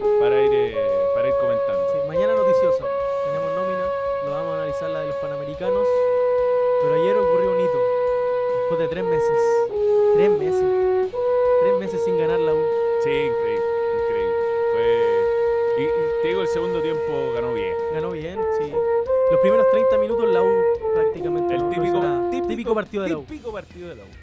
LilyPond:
\new Staff \with { instrumentName = "horn" } { \time 4/4 \tempo 4 = 85 gis'4 cis''2 c''4 | cis''1 | b'1~ | b'8. ais'4 gis'4 fis'4 b'16~ |
b'8. ais'2.~ ais'16~ | ais'1~ | ais'2 a'8 ais'8 c''4~ | c''8 ais'4 a'8 f'2 | }